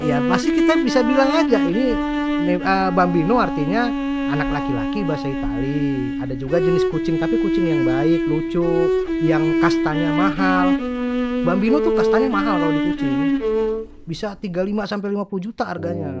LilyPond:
\new Staff \with { instrumentName = "viola" } { \time 4/4 \tempo 4 = 139 b4 e'4 d'4. cis'8 | d'2 cis'2~ | cis'1~ | cis'2. fis'4 |
e'1 | fis'4 e'2 d'4 | cis'4 b2 a4~ | a8 d'4. cis'4 a4 | }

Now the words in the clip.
Ya pasti kita bisa bilang aja ini eh, Bambino artinya anak laki-laki bahasa Itali. Ada juga jenis kucing tapi kucing yang baik, lucu, yang kastanya mahal. Bambino tuh kastanya mahal kalau di kucing. Bisa 35 sampai 50 juta harganya.